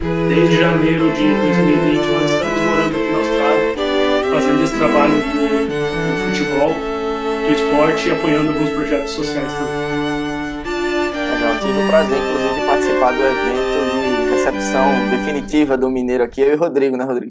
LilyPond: <<
  \new Staff \with { instrumentName = "violin" } { \time 4/4 \tempo 4 = 124 b'2 c''2 | d''4 e''4 c''4.~ c''16 d''16~ | d''8. e''2. fis''16~ | fis''4.~ fis''16 e''2~ e''16~ |
e''2. fis''4~ | fis''2 a''4 g''4 | ais''4 a''2 g''4 | a''2 g''2 | }
  \new Staff \with { instrumentName = "violin" } { \time 4/4 gis'2 a'2~ | a'4 b'4 a'4.~ a'16 g'16~ | g'4.~ g'16 e'4 a'4~ a'16~ | a'1~ |
a'1~ | a'2 d''2~ | d''4 dis''4 d''8 c''8 ais'4 | dis''4 d''8 c''8 b'2 | }
  \new Staff \with { instrumentName = "viola" } { \time 4/4 e'2. f'4~ | f'4 e'2~ e'8. d'16~ | d'8. c'4 b4 cis'4 d'16~ | d'4.~ d'16 cis'2~ cis'16~ |
cis'2. d'4~ | d'2 f'4 d'4 | g'2 fis'4 g'4~ | g'4 fis'4 d'2 | }
  \new Staff \with { instrumentName = "cello" } { \time 4/4 e2 a8 g8 f8 e8 | d4 gis4 a4.~ a16 b16~ | b8. c'4 gis4 a4 d16~ | d16 e8 fis8 d8 a2~ a16~ |
a2. d4~ | d2 d'4 ais8 a8 | g4 c'4 d'4 dis'8 d'8 | c'4 d'4 g2 | }
>>